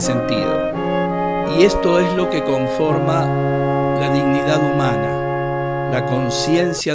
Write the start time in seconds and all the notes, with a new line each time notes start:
0.00 F#3 C4 D#4 D#5
0.37 D#3
0.71 F3 C#4 G#4 C#5
1.08 D#5
1.43 F#3 A#4
2.14 G#3 C4 G#4
2.85 C#3 F4 C#5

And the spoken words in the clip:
sentido. Y esto es lo que conforma la dignidad humana, la conciencia